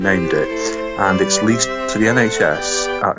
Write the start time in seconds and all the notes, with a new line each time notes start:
0.00 C4 E4 G4 C5
0.25 B3
0.47 A3 A4
0.75 C5
1.00 G3 G4 D5
1.23 B4
1.49 C4 C5 E5
2.01 B3 A4 F#5
2.28 A3
2.50 B3 D5 G5
2.56 G4